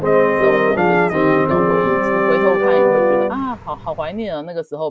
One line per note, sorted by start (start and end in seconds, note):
0.00 0.37 G#3
0.00 0.74 C4
0.00 0.37 C5
0.00 0.76 D#5
0.38 0.75 G3
0.38 0.77 A#4
0.74 1.10 F3
0.74 1.11 D4
0.74 1.11 G#4
0.74 1.09 F5
1.09 1.48 D#3
1.09 2.59 C4
1.09 1.48 G4
1.09 1.46 D#5
1.49 1.85 F3
1.49 1.88 G#4
1.49 3.34 D5
1.85 3.33 G3
1.85 2.95 G4
2.59 3.33 B3
2.95 3.32 F4